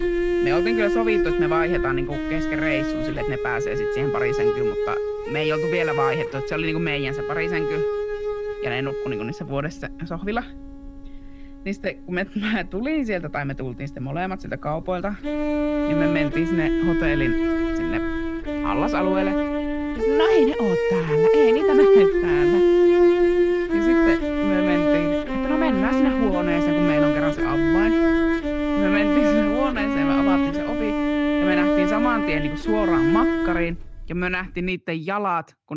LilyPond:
\new Staff \with { instrumentName = "viola" } { \time 4/4 \tempo 4 = 57 f'2 dis'4 gis'4~ | gis'4 ais'4 gis'2~ | gis'4 cis'2.~ | cis'2~ cis'8 d'4 e'8~ |
e'4. d'4. a'8 ais'8 | a'8 g'8 f'4. e'8 d'4 | c'4 d'4 e'4 d'4~ | d'16 cis'8. d'2 e'4 | }